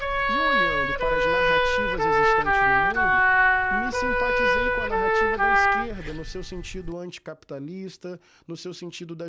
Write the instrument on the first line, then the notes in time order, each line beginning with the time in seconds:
oboe
0.00 C#5
0.99 B4
1.98 A4
2.45 G4
2.94 F#4
3.92 B4
4.90 A4
5.37 G4